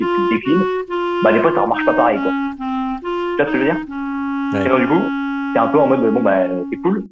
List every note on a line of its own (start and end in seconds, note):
0.00 0.41 F4
0.42 0.85 F#4
0.87 1.71 F4
1.71 2.11 D#4
2.11 2.54 C#4
2.57 3.00 C4
3.01 3.42 F4
3.42 3.85 D#4
3.87 7.06 C#4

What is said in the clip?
et que tu le déclines, bah des fois, ça ne marche pas pareil, quoi. Tu vois ce que je veux dire? Et donc, du coup, c'est un peu en mode, bon, bah, c'est cool.